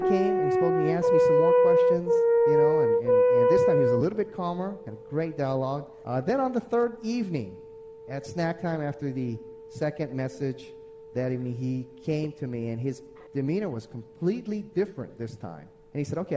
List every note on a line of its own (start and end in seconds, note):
0.00 0.99 F#4
1.00 2.02 B4
2.06 3.05 A#4
3.05 4.06 B4
4.06 16.27 A4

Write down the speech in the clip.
came and he spoke to me. He asked me some more questions, you know, and, and, and this time he was a little bit calmer, had a great dialogue. Uh, then on the third evening, at snack time after the second message that evening, he came to me and his demeanor was completely different this time. And he said, Okay,